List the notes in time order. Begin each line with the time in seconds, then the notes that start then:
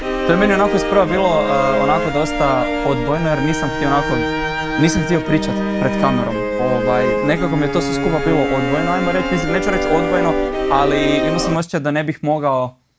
0.00 C4 D#4 G4 D#5
0.53 A#3
1.04 G#3 C5 F5
2.10 A#3 D4 A#4
3.13 D#3 D#4 G5
5.25 G3 D#5
6.29 G#3 G#4 C5
7.35 C#3 C#4 F5
8.41 C4
9.45 B3 D4 G4
10.52 C4 D#4 D#5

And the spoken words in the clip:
To je meni onako isprva bilo uh, onako dosta odbojno jer nisam htio onako nisam htio pričat pred kamerom. Ovaj, nekako mi je to sve skupa bilo odbojno, ajmo reći. Mislim, neću reći odbojno, ali imao sam osjećaj da ne bih mogao